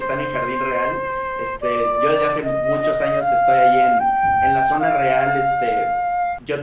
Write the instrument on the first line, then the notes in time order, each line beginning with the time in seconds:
flute
0.00 C5
1.60 D5
2.41 D#5
3.20 F5
3.99 G5
4.79 F5